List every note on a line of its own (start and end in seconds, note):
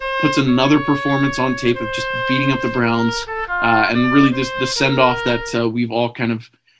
0.00 0.43 C5
0.46 1.74 C#5
1.74 2.82 C5
2.82 3.25 A#4
3.26 3.47 A4
3.47 3.91 F4
3.94 4.31 D5
4.31 4.75 C5
4.75 5.62 A#4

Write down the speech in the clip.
puts another performance on tape of just beating up the Browns, uh, and really this the send off that uh, we've all kind of